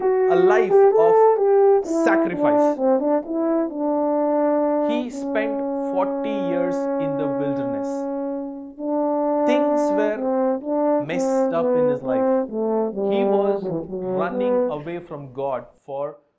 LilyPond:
\new Staff \with { instrumentName = "horn" } { \time 4/4 \tempo 4 = 130 fis'4. g'8 a'4 g'4 | e'4 d'4 c'8 d'8 e'4 | d'2. cis'4~ | cis'1~ |
cis'2. d'4~ | d'2 c'4 d'4 | c'4 b4 c'4 a4 | g4. fis16 e16 fis4 b4 | }